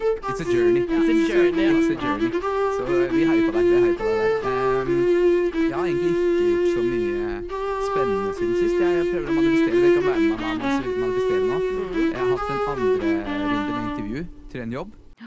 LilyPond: \new Staff \with { instrumentName = "viola" } { \time 4/4 \tempo 4 = 136 a'8 g'8 f'4 e'4 f'8 e'8~ | e'8 d'8 e'16 f'16 g'4 f'8 e'4 | f'4 a'4 g'4 f'4~ | f'8 e'8 f'2.~ |
f'4 g'2 f'4~ | f'4 e'4 f'8. fis'16 e'8 dis'8 | cis'8 fis'2~ fis'8 e'8 fis'8 | gis'4 fis'8 e'8 d'2 | }